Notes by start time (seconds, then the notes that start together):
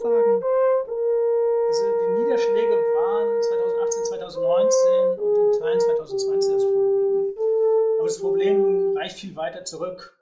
0.00 A#4
0.41 C5
0.87 A#4
4.33 C5
5.17 G#4
5.60 A#4
6.09 G4
7.36 A4
8.19 G4